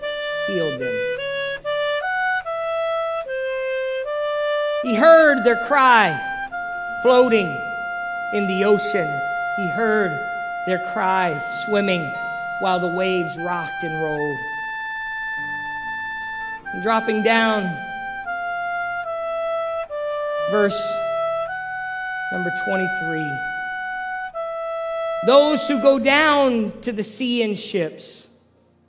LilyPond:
\new Staff \with { instrumentName = "clarinet" } { \time 4/4 \tempo 4 = 74 d''4 b'8 cis''8 d''8 fis''8 e''4 | c''4 d''4 e''8 f''8 g''4 | f''1~ | f''1~ |
f''8 g''4 a''2~ a''8~ | a''8 g''2 f''4 e''8~ | e''8 d''4 e''4 fis''4.~ | fis''2 e''2 | }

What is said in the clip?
Healed them. He heard their cry floating in the ocean. He heard their cry swimming while the waves rocked and rolled. And dropping down, verse number 23. Those who go down to the sea in ships,